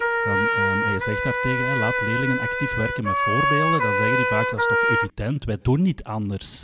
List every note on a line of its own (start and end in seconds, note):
0.00 1.00 A#4
1.00 3.03 B4
3.04 3.79 C#5
3.79 4.55 B4
4.57 5.08 A#4